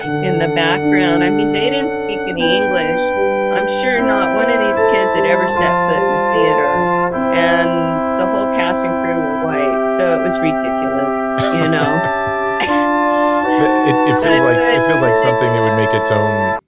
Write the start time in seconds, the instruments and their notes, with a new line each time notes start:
0.00 tuba D3, trombone D4, horn A4, trumpet F#5
0.81 tuba D4
1.60 tuba C#4
2.37 tuba B3, horn B4, trumpet G5
3.15 tuba G3
3.94 tuba C4, trombone E4, horn C5
4.35 tuba B3
4.76 tuba A3, trumpet A5
5.14 tuba G3
5.55 tuba F3, trombone F4
5.95 tuba G3
6.31 tuba A3
6.74 tuba F3
7.11 tuba C4, trombone E4, trumpet G5
9.48 trombone G4, horn E5
11.83 tuba C#4, trumpet A5
12.65 tuba D4, trombone F4, horn D5
13.42 tuba D#4, trombone F#4, horn B4
13.63 horn C5
13.82 horn B4
14.24 trombone E4, tuba E4, trumpet G#5
15.00 tuba A3, horn C#5, trumpet A5